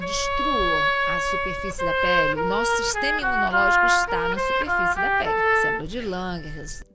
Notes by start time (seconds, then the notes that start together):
0.00 C#5
1.78 C5
2.36 A#4
2.94 G#4
3.21 F#4
3.51 F4
4.07 A#4
4.36 C5
4.66 F4
4.95 G4
5.24 A4